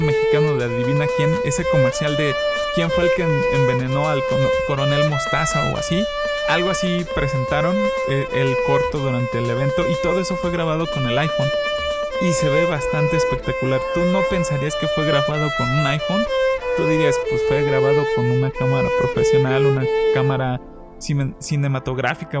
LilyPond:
\new Staff \with { instrumentName = "violin" } { \time 4/4 \tempo 4 = 94 a'4 b'4. c''8 d''4~ | d''8 c''8 b'4 c''4. d''8 | e''4 d''2 c''4~ | c''4 b'4 c''2~ |
c''4 d''2 c''4 | b'4 c''2 d''4 | e''4 d''8 c''8 b'4 a'4~ | a'4 b'4 a'8 gis'8 a'4 | }